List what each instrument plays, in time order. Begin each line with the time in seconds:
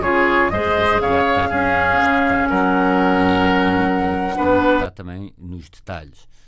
0.00 bassoon C#3, clarinet F4, oboe G#4, flute C#5
0.50 bassoon G#3, clarinet G#4, oboe C5, flute D#5
1.00 bassoon C#3, oboe C#5, flute F5
1.49 bassoon C#4, clarinet C#4, oboe G#4
2.01 bassoon C#3
2.49 bassoon F#3, oboe A#4, flute F#5
4.34 bassoon B3, clarinet D4, oboe B4